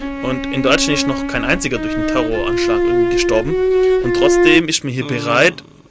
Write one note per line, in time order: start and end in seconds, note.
0.00 1.70 C#4
1.74 2.31 D#4
2.32 3.46 F4
3.46 4.03 F#4
4.03 4.60 F4